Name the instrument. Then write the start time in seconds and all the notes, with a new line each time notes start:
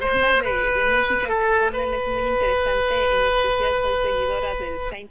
oboe
0.00 C5
0.44 B4
1.28 A4
1.73 B4